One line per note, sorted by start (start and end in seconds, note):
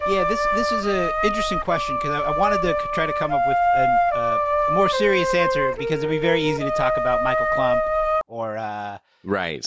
0.00 0.81 D5
0.81 1.64 D#5
1.67 3.28 D5
3.28 4.11 F5
4.11 4.92 D5
4.92 5.74 C5
5.77 6.58 A#4
6.58 8.21 D#5